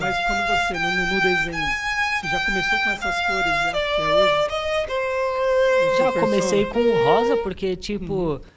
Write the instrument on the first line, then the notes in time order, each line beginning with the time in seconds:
violin
0.00 F5
0.73 G5
1.52 G#5
2.23 G5
3.01 F5
3.73 D5
4.49 D#5
4.88 C5
6.72 A#4